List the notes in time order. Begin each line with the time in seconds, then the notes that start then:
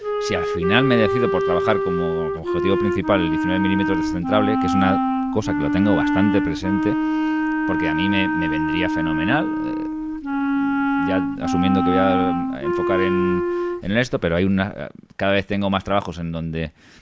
0.00 G#4
0.59 G4
2.43 F4
2.99 D#4
4.19 C4
5.42 D4
6.59 D#4
10.21 C#4
11.37 C4
12.61 F4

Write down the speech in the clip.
si al final me decido por trabajar como, objetivo principal el 19 milímetros descentrable, que es una cosa que lo tengo bastante presente, porque a mí me, vendría fenomenal. Eh, ya asumiendo que voy a enfocar en, en esto, pero hay una cada vez tengo más trabajos en donde